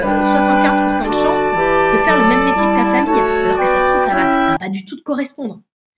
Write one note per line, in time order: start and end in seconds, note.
0.00 1.01 G3
0.00 1.04 D4
0.00 1.02 B4
0.00 1.04 G5
1.01 1.52 D3
1.01 1.56 F#4
1.01 3.06 D5
1.01 3.57 A5
1.53 2.04 E3
1.53 2.06 G4
2.06 2.55 F#3
2.06 2.55 A4
2.55 3.04 G3
2.55 3.06 E4
3.04 3.55 A3
3.04 4.10 F#4
3.04 3.55 C#5
3.55 4.08 B3
3.55 4.06 D5
3.55 4.57 G5
4.10 4.57 C#4
4.10 4.57 E4
4.10 4.57 E5